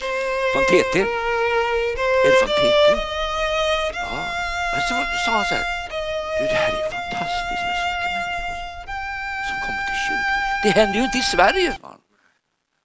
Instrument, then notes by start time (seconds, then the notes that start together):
violin
0.00 C5
0.97 A#4
1.96 C5
2.46 D5
2.93 D#5
3.92 F5
5.90 D#5
6.91 F5
8.86 G5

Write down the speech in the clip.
Från TT. Är det från TT? Ja. Men så sa han så här, du det här är fantastiskt med så mycket människor som kommer till kyrkan. Det händer ju inte i Sverige, sa han.